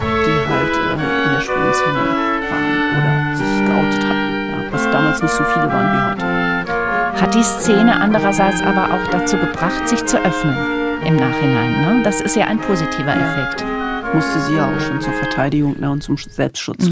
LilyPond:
<<
  \new Staff \with { instrumentName = "oboe" } { \time 4/4 \tempo 4 = 124 e''2 fis''4 d''4 | e''4 fis''2 g''4~ | g''4.~ g''16 f''4 d''4 e''16~ | e''8. f''4 cis''4 dis''4 f''16~ |
f''8. g''2 f''4 dis''16~ | dis''8. f''2 g''4~ g''16~ | g''2 dis''4 f''4 | dis''4 cis''2 c''4 | }
  \new Staff \with { instrumentName = "oboe" } { \time 4/4 cis''4 b'4 cis''4 b'4~ | b'8 a'2~ a'8 ais'4~ | ais'4.~ ais'16 c''4 f'4 g'16~ | g'8. a'4 f'4 ais'4 gis'16~ |
gis'8. g'8 gis'8 ais'4. gis'8 g'16~ | g'8. c''4 ais'2~ ais'16~ | ais'2 gis'2~ | gis'8 fis'8 f'4 ais'4 gis'4 | }
  \new Staff \with { instrumentName = "clarinet" } { \time 4/4 a'4 e'4 cis'4 fis'4 | e'4 d'2.~ | d'4.~ d'16 c'4 ais4~ ais16~ | ais8. c'4 ais2 c'16~ |
c'16 d'8 dis'2 d'4 dis'16~ | dis'4.~ dis'16 d'4 dis'4~ dis'16~ | dis'2. cis'4 | c'4 cis'4 dis'2 | }
  \new Staff \with { instrumentName = "double bass" } { \time 4/4 a4 gis4 ais4 b4 | cis'4 d'4 d4 g4~ | g4.~ g16 a4 ais4 g16~ | g8. f4 ais8 gis8 g4 f16~ |
f8. dis8 f8 g8 gis8 ais4 c'16~ | c'16 ais8 gis4 ais4 dis4~ dis16~ | dis2 c'4 cis'4 | gis4 ais8 gis8 g8 dis8 gis4 | }
>>